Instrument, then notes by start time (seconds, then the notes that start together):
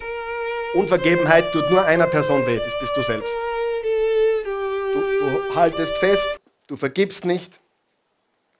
violin
0.00 A#4
0.97 C5
1.28 D5
1.92 C5
2.56 D5
3.19 A#4
3.83 A4
4.44 G4
5.72 D5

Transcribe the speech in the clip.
Unvergebenheit tut nur einer Person weh, das bist du selbst. Du, du haltest fest, du vergibst nicht,